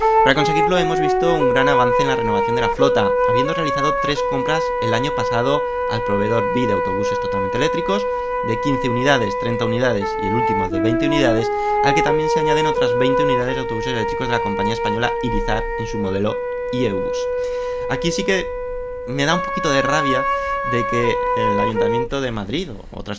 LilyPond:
\new Staff \with { instrumentName = "flute" } { \time 4/4 \tempo 4 = 87 a'8 gis'8 fis'4 b'4 ais'4 | b'4 cis''4 b'2~ | b'1~ | b'2~ b'8 a'4 e'8~ |
e'8 gis'4 ais'4 b'4 ais'8~ | ais'2.~ ais'8 b'8~ | b'1 | cis''2~ cis''8 b'4 ais'8 | }